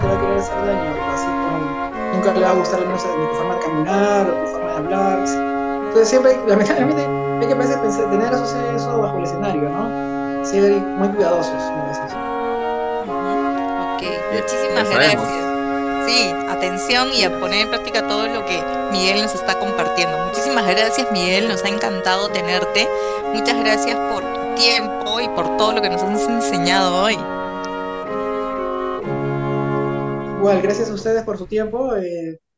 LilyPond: <<
  \new Staff \with { instrumentName = "flute" } { \time 4/4 \tempo 4 = 62 f''2 dis''4 cis''4 | dis''4 f''4 dis''4 f''4~ | f''2. fis''8 gis''8~ | gis''8 fis''4 f''4 dis''4 f''8~ |
f''4. dis''4 f''4. | fis''4 f''4 dis''2 | f''4 fis''4 gis''8 fis''8 f''4 | dis''2 cis''2 | }
  \new Staff \with { instrumentName = "violin" } { \time 4/4 ais'2 c''4 ais'4 | gis'1~ | gis'1~ | gis'8 ais'4 gis'8 ais'8 c''4 cis''8~ |
cis''4. dis''4 cis''4.~ | cis''2. c''4 | cis''2 gis'2 | ais'4 gis'8 fis'8 f'2 | }
  \new Staff \with { instrumentName = "trombone" } { \time 4/4 cis'8 dis'8 f'4 fis'8 f'4. | dis'4 cis'4. c'8 cis'4~ | cis'2.~ cis'8 dis'8~ | dis'8 cis'8 dis'8 f'8 fis'8 gis'4.~ |
gis'1 | fis'4 gis'4 ais'4 gis'4~ | gis'4 cis'4 dis'4 cis'4~ | cis'4 c'4 gis2 | }
  \new Staff \with { instrumentName = "double bass" } { \time 4/4 ais8 c'8 cis'4 a4 ais4 | c'4 cis'4 gis4 cis4~ | cis2 cis'4. c'8~ | c'8 ais4 cis'4 gis4 cis'8~ |
cis'4. c'4 cis'8 c'4 | ais4 gis4 fis4 gis4 | cis'4 ais4 c'4 cis'4 | fis4 gis4 cis2 | }
>>